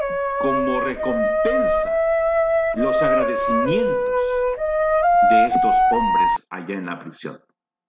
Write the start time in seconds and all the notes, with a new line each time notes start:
0.00 C#5
0.95 D#5
1.84 E5
2.76 D#5
3.21 C#5
3.65 B4
4.57 D#5
5.02 F5
5.49 F#5
5.92 A#5